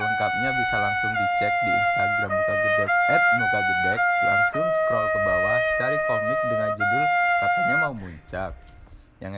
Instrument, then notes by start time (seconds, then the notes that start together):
trumpet
0.00 F#5
1.13 F5
2.28 D#5
2.87 F5
3.38 F#5
3.96 F5
4.53 D#5
6.79 F5